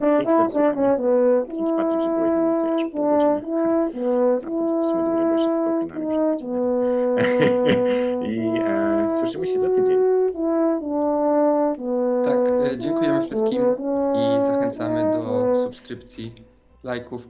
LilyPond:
\new Staff \with { instrumentName = "horn" } { \time 4/4 \tempo 4 = 122 d'8 e'8 d'8 cis'8 b4 e'4~ | e'2 d'4 e'4 | b4 e'2. | dis'4 b2.~ |
b4 e'2 fis'4~ | fis'4 e'4 d'2 | b2 e'4 a8 b8 | cis'2 dis'4 b4 | }